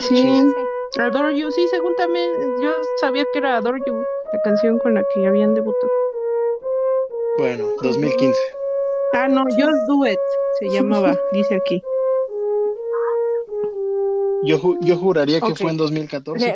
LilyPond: \new Staff \with { instrumentName = "horn" } { \time 4/4 \tempo 4 = 127 b'2 cis''4 b'4~ | b'1 | cis''4 dis''4 cis''2 | b'4 ais'4 c''4 ais'4 |
gis'8 ais'8 c''4 cis''2 | dis''4 cis''4. c''8 cis''4~ | cis''4 c''4 gis'4 ais'4~ | ais'8 gis'8 g'2 f'4 | }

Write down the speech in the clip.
2015. Adore You, sí, según también, yo sabía que era Adore You, la canción con la que habían debutado. Bueno, 2015. Ah, no, Just Do It se llamaba, dice aquí. Yo, yo juraría que fue en 2014,